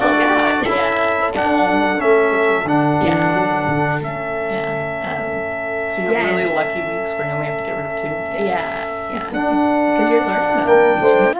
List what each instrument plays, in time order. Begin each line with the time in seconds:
0.00 tuba D4, trombone F#4, horn A4, trumpet D5
0.65 tuba C#4, trombone E4, trumpet E5
1.33 trombone D4, tuba D4, trumpet F#5
1.97 tuba A3, trombone C#4, trumpet E5
2.64 tuba D3, trombone D4, trumpet F#5
3.02 tuba E3
3.33 tuba F#3
3.67 tuba D3
3.99 tuba A3, trombone C#4, trumpet E5
9.32 tuba D4, trombone D4, trumpet F#5
10.64 tuba A#3, horn A#4, trumpet G5
11.00 tuba A3, horn C5